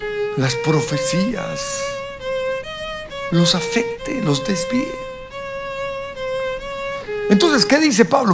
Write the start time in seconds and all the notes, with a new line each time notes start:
0.00 G#4
0.46 A#4
0.88 C5
1.34 C#5
2.19 C5
2.63 D#5
3.10 C#5
3.32 C5
3.53 A#4
3.98 C5
5.30 C#5
6.15 C5
6.59 C#5
7.06 G#4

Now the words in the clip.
las profecías los afecte, los desvíe. Entonces, ¿qué dice Pablo?